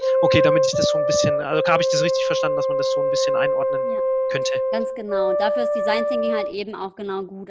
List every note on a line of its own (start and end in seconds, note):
0.00 0.72 C5
0.72 1.44 D5
1.49 5.08 C5
5.08 6.52 D5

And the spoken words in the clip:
Okay, damit ich das so ein bisschen, also habe ich das richtig verstanden, dass man das so ein bisschen einordnen ja. könnte. Ganz genau. Dafür ist Design Thinking halt eben auch genau gut.